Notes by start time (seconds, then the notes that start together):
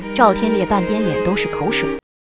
0.00 G3 D#4 A#4
0.68 G#3 C5
0.99 G#4
1.34 D#3 A#4
1.64 C#4 G4